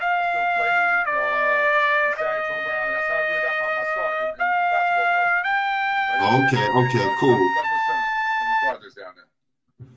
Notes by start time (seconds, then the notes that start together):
0.00 F5
1.06 D5
2.16 D#5
4.38 F5
5.43 G5
6.55 A#5
7.63 A5